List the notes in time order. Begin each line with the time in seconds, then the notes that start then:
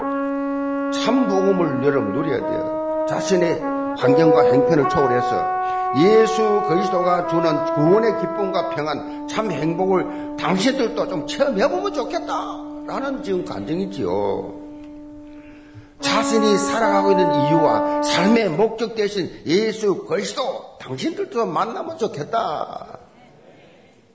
0.00 C#4
2.39 D#4
3.59 C#4
3.99 B3
4.81 F#4
7.20 E4
8.80 D4
16.00 C#4
16.81 D4